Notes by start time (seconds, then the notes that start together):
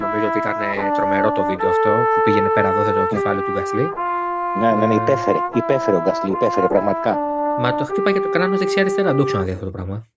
0.00 E4
0.80 D4
1.58 A4
3.14 G4
3.96 F4
5.52 E4
6.32 F4
6.72 E4
7.10 D4
7.88 G4